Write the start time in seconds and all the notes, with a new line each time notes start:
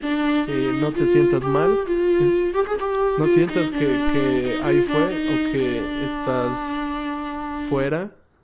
0.02 D4
0.47 D#4
0.95 F4
1.41 G4
1.86 F4
2.54 G4
2.66 G#4
2.79 G4
3.22 F4
3.49 D#4
3.71 D4
4.45 D#4
4.64 F4
4.87 D4
5.09 D#4
5.60 D4